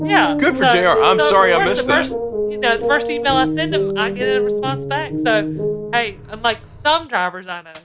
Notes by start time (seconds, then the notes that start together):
0.00 D#4
0.22 D4
0.49 C4
0.67 A#3
0.91 A3
1.38 A#3
1.64 B3
1.85 C4
2.10 A#3
2.31 G#3
2.80 A#3
3.28 D#3
3.70 G3
4.19 G#3
4.63 C#3
5.09 D#3
5.57 G#3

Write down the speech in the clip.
Yeah. Good for so- JR. I'm so, sorry I missed the that. First, you know, the first email I send him, I get a response back. So hey, unlike some drivers I know.